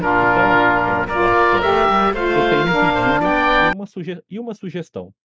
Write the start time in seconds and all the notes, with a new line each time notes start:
0.00 A#2 D4 F4 A#4
1.06 A#3 F4 A#4 D5
1.61 A3 G4 E5
1.89 G3
2.12 A3 F4 C5 F5
2.66 A#3 D4 A#4
2.94 C5
3.20 B3 D5 G5